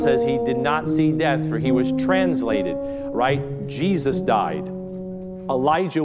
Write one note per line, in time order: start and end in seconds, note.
0.00 0.82 A#3
0.82 1.63 D#3
1.63 2.45 C4
2.49 3.28 C#4
3.28 4.10 C#3
4.10 5.74 F#3